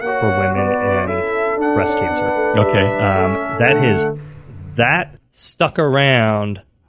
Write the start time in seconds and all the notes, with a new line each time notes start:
0.00 A#3 F#4 C#5 F#5
0.54 B3 B4 D5
1.04 C#4 E4 A4 E5
1.56 D4 F#5
1.85 C#4
2.08 B3 B4
2.34 A3
2.59 G3 E5
3.13 A3 C#4 A4
3.62 D3 A3 F#5